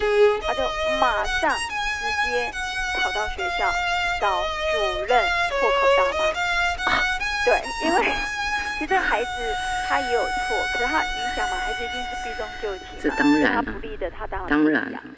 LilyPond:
\new Staff \with { instrumentName = "violin" } { \time 4/4 \tempo 4 = 142 gis'4 dis''2 fis''8 ais''8 | gis''2 fis''2 | f''2 dis''2 | f''4 cis''4. dis''8 f''4 |
fis''4 gis''4 ais''4 gis''4~ | gis''4 fis''2.~ | fis''1~ | fis''2. a''4 | }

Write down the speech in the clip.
他就马上直接。跑到学校找主任破口大骂，对，因为其实这个孩子他也有错，可是他你想嘛，孩子一定是避重就轻嘛，当然他不利的他当然当然，